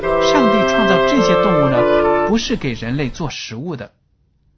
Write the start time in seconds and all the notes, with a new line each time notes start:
0.00 E3 G4 C5 E5
0.56 C3
1.13 F3 A4 D5
1.73 D3 F4 B4
2.02 A4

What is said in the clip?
上帝创造这些动物呢，不是给人类做食物的，